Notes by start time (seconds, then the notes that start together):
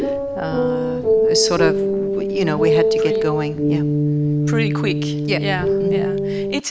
0.00 C#4
0.51 B3
1.03 A3
1.55 G3
2.56 A3
3.55 D3
5.60 G3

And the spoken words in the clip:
uh, a sort of, you know, we had to get going. Yeah. pretty quick. Yeah. yeah, yeah. It's